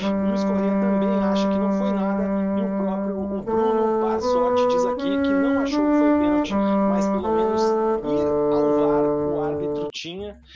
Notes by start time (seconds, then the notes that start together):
0.00 G3
3.45 A3
4.20 B3
4.96 C#4
5.70 D4
6.49 G3
7.21 A3
8.01 D3